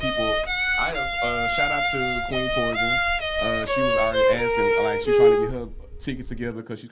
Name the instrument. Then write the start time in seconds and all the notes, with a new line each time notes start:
violin
0.00 D#5
0.46 F#5
0.94 F5
2.31 D#5
2.74 F5
3.20 D#5
3.66 C#5
4.12 C5
4.37 A#4
5.04 G#4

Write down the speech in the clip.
People, I have, uh, shout out to Queen Poison. Uh, she was already asking, like, she's trying to get her ticket together because she's